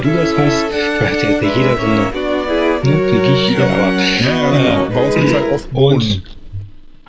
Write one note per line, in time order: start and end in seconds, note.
0.00 0.70 C#4
0.00 0.70 E4
0.00 1.40 A4
0.00 0.71 E5
0.70 1.75 D4
0.70 1.43 D4
0.70 1.41 F#5
1.40 1.77 G#3
1.40 1.75 B4
1.40 2.12 E5
1.77 2.11 A#3
1.77 2.11 C#4
1.77 2.11 C#5
2.11 2.81 B3
2.11 2.47 D4
2.11 2.47 F#4
2.11 2.83 D5
2.47 2.80 E4
2.47 2.81 G#4
2.80 4.21 F#3
2.80 3.50 F#4
2.80 4.20 A#4
2.80 3.52 C#5
3.52 4.22 C#4
3.52 4.22 F#5
4.21 4.56 B3
4.21 4.54 B3
4.21 4.92 F#4
4.21 4.89 D#5
4.54 4.90 A#3
4.54 4.89 C#4
4.89 5.60 G#3
4.89 5.24 D#4
4.89 5.27 G#4
4.89 5.59 B4
5.27 5.62 E4
5.27 5.62 A#4